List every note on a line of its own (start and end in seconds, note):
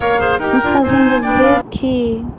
0.00 0.38 A#3
0.00 0.18 A#4
0.00 0.20 C#5
0.00 0.39 F5
0.18 0.39 G#4
0.18 0.39 C5
0.38 0.58 D#4
0.38 0.61 G4
0.38 0.80 A#4
0.38 0.80 G5
0.62 0.80 D4
0.62 0.82 F4
0.80 1.22 C4
0.80 1.22 D#4
0.80 1.21 C5
0.80 1.24 G#5
1.21 1.61 B3
1.21 1.61 D4
1.21 1.61 D5
1.21 1.42 G5
1.42 1.61 F5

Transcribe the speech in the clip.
nos fazendo ver que